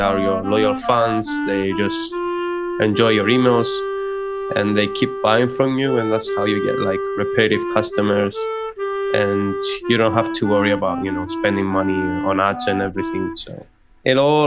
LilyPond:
\new Staff \with { instrumentName = "clarinet" } { \time 4/4 \tempo 4 = 144 a4 c'4 ais4 d'4 | e'4 f'2 g'4~ | g'1~ | g'2 a'4 g'4~ |
g'2 f'4 g'4 | a'4 g'2~ g'8 f'8 | e'4 d'4 c'8 d'8 e'4 | d'2 b4 e'4 | }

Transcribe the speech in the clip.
are your loyal fans. They just enjoy your emails and they keep buying from you. And that's how you get like repetitive customers. And you don't have to worry about, you know, spending money on ads and everything. So it all